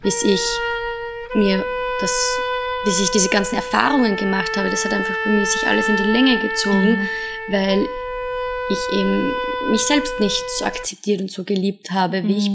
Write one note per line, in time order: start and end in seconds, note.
0.03 1.29 A#4
1.29 3.79 B4
3.79 7.62 A4
7.67 10.86 B4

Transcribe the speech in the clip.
bis ich mir das, bis ich diese ganzen Erfahrungen gemacht habe. Das hat einfach bei mir sich alles in die Länge gezogen, weil ich eben mich selbst nicht so akzeptiert und so geliebt habe, wie ich Mhm.